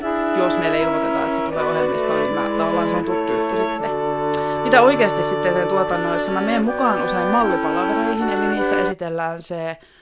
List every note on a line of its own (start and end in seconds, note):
0.00 0.77 D4
0.00 1.53 E4
0.00 0.76 G#4
0.00 1.50 E5
0.76 1.53 C#4
0.76 1.52 A#4
1.50 1.90 B3
1.50 2.29 F#4
1.50 3.02 D5
1.56 3.03 B4
1.90 2.28 A3
2.28 3.04 G#3
2.28 3.80 E4
3.03 3.80 A3
3.03 6.64 A4
3.03 3.79 C#5
3.79 5.88 D3
3.79 7.40 F#4
3.79 6.64 D5
5.89 6.27 D4
6.27 6.64 C#4
6.64 7.40 B3
6.64 7.41 D5
6.64 8.17 G5
7.40 8.17 C#4
7.40 8.16 E4
7.40 8.54 A4
8.17 8.92 D4
8.17 8.55 F#4
8.17 8.92 F#5
8.54 8.92 G4
8.54 8.92 B4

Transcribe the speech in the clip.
jos meille ilmoitetaan, että se tulee ohjelmistoon, niin mä, tavallaan se on tuttu juttu sitten. Mitä oikeasti sitten teen tuotannoissa? Mä menen mukaan usein mallipalavereihin, eli niissä esitellään se